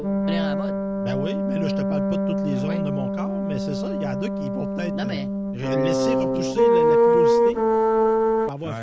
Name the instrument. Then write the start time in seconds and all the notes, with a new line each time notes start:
bassoon
0.00 G3
5.61 C3
6.55 A#3
7.54 A3